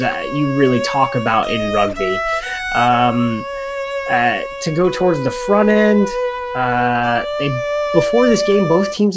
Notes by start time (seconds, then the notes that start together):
0.00 C#5
1.42 D#5
1.96 E5
2.41 F#5
2.89 C#5
4.84 B4
7.02 D5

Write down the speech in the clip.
that you really talk about in rugby. Um, uh, to go towards the front end, uh, they before this game, both teams